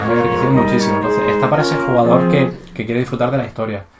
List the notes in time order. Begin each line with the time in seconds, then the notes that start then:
0.00 A#3 F4 A#4 C#5
0.30 G#3
0.51 G3 D#4 D#5
0.80 C#5
1.02 G#3 G#4 C5
1.52 A#3 C#4 F4 A#4
2.03 F3 C4 G#4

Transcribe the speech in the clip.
Han enriquecido muchísimo. Entonces, está para ese jugador que, que quiere disfrutar de la historia.